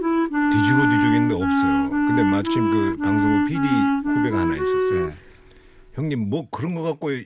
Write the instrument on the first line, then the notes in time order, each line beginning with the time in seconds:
clarinet
0.00 E4
0.30 D4
1.36 C#4
1.88 D4
2.41 E4
2.96 D4
3.50 C#4
4.02 D4
4.29 E4
4.55 F#4